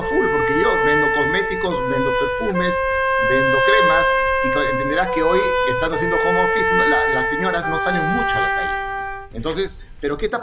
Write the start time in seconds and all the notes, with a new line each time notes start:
0.00 A4
1.69 B4
2.53 C5
5.05 B4
5.91 A4
7.61 G4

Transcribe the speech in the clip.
a full, porque yo vendo cosméticos, vendo perfumes, vendo cremas, y entenderás que hoy, estando haciendo home office, las señoras no salen mucho a la calle. Entonces, ¿pero qué está